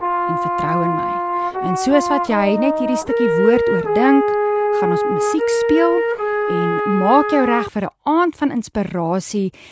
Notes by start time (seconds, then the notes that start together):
0.00 F4
1.53 F#4
1.91 F4
2.28 D#4
3.08 A#4
3.85 G#4
5.38 A#4
6.17 G#4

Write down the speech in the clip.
en vertrou in my. En soos wat jy net hierdie stukkie woord oordink, gaan ons musiek speel en maak jou reg vir 'n aand van inspirasie